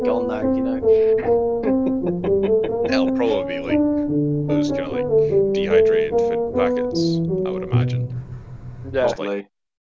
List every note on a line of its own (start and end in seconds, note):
0.00 0.41 B3
0.41 0.81 C4
0.82 1.22 A3
1.24 1.64 A#3
1.64 2.01 C4
2.01 2.21 F3
2.26 2.46 G3
2.46 2.66 A3
2.68 2.88 A#3
2.88 3.26 C4
3.26 3.67 C#4
3.69 4.08 D4
4.08 4.48 D3
4.48 4.68 D4
4.69 4.89 C#4
4.92 5.09 B3
5.09 5.29 A3
5.30 5.68 G3
5.68 6.09 A3
6.11 6.52 A#3
6.53 6.92 B3
6.92 7.28 E3
7.28 7.68 F#3
7.72 8.12 B2